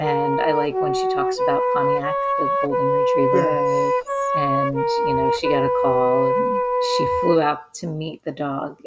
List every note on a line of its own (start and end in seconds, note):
0.00 0.67 A#4
0.68 1.35 F#4
1.35 2.00 B4
2.00 2.68 C#5
2.68 4.03 B4
4.04 4.72 C#5
4.72 5.39 A#4
5.41 7.39 B4